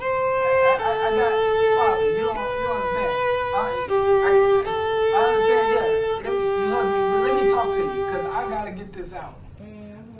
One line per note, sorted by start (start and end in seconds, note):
0.00 0.78 C5
0.78 2.34 A4
2.35 3.87 B4
3.87 4.64 G4
4.64 6.20 A4
6.25 8.59 G4